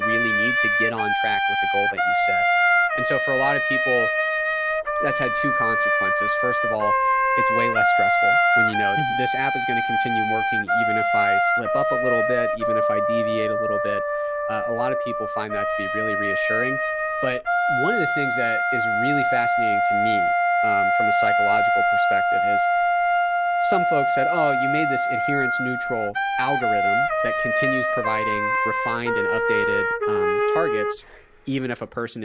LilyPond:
\new Staff \with { instrumentName = "trumpet" } { \time 4/4 \tempo 4 = 62 d''4 g''4 f''4 dis''4~ | dis''4 d''2 c''4 | f''4 g''2 f''4 | dis''4 d''2. |
dis''2 f''2~ | f''1~ | f''2. g''8 f''8 | dis''4 c''4 ais'4 gis'4 | }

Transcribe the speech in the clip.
really need to get on track with the goal that you set. And so for a lot of people that's had two consequences. First of all, it's way less stressful when you know mm-hmm. this app is going to continue working even if I slip up a little bit, even if I deviate a little bit. Uh, a lot of people find that to be really reassuring. But one of the things that is really fascinating to me um, from a psychological perspective is some folks said, oh, you made this adherence neutral algorithm that continues providing refined and updated um, targets, even if a person